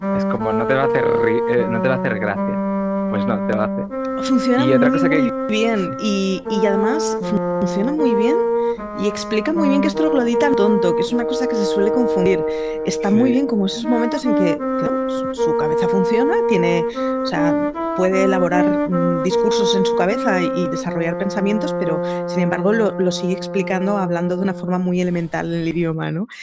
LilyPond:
\new Staff \with { instrumentName = "bassoon" } { \time 4/4 \tempo 4 = 77 g8 a8 ais4 fis4 g4~ | g4 c'2.~ | c'16 a4 f4 ais4 gis8.~ | gis16 g8 dis8 ais4 dis4.~ dis16~ |
dis4.~ dis16 dis'8 d'8 c'4 ais16~ | ais4.~ ais16 c'8 d'8 e'8 c'8 d'16~ | d'16 c'8 ais4 c'4 f4~ f16~ | f1 | }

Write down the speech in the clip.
Es como no te va a hacer eh, no te va a hacer gracia. Pues no, te va a hacer. Funciona y otra muy, cosa que... muy bien. Y, y además funciona muy bien y explica muy bien que es troglodita tonto, que es una cosa que se suele confundir. Está sí. muy bien como esos momentos en que, claro, su, su, cabeza funciona, tiene, o sea, puede elaborar mm, discursos en su cabeza y, desarrollar pensamientos, pero sin embargo lo, sigue explicando hablando de una forma muy elemental en el idioma, ¿no?